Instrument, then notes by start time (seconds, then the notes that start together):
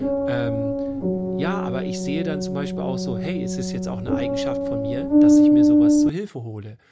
tuba
0.00 C#4
1.01 F#3
4.08 C#4
5.09 D4